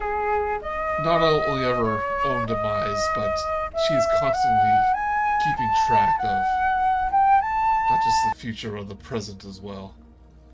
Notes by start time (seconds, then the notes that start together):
0.00 G#4
0.61 D#5
1.84 C#5
2.46 D#5
3.73 E5
4.33 F#5
4.93 G#5
5.56 A5
6.17 F#5
7.11 G5
7.41 A5